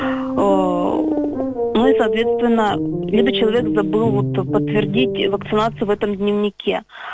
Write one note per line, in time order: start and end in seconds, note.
0.00 0.45 C4
0.46 0.88 D4
0.88 1.10 D#4
1.10 1.32 D4
1.34 1.55 C4
1.55 1.77 A#3
1.81 2.22 A3
2.22 2.66 A#3
2.70 2.91 D#3
2.91 3.12 F3
3.12 3.57 G3
3.57 4.02 D#3
4.03 4.46 C3
4.46 4.91 D3
4.92 5.37 G3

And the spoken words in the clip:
Ну и, соответственно, либо человек забыл вот подтвердить вакцинацию в этом дневнике.